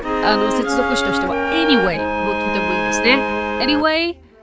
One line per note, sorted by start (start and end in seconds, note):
0.00 0.64 C4
0.00 0.63 D#4
0.00 1.28 G#4
0.00 0.64 D#5
0.63 1.90 C#4
0.63 1.27 C#4
0.63 1.28 F5
1.27 1.90 A#3
1.27 1.91 A#4
1.27 1.91 G5
1.91 3.83 G#3
1.91 3.83 D#4
1.91 3.83 C5
1.91 3.82 G#5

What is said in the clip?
あの接続詞としては anyway もとてもいいですね。anyway、